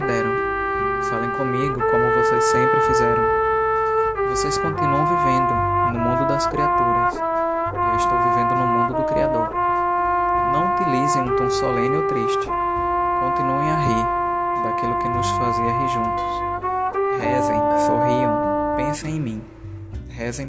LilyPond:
\new Staff \with { instrumentName = "trombone" } { \time 4/4 \tempo 4 = 101 g'2. a'4~ | a'2. g'4 | f'2 e'4 f'4 | e'4 f'2 dis'4 |
f'2. g'4~ | g'4 f'2.~ | f'1 | fis'8 g'8 d'2. | }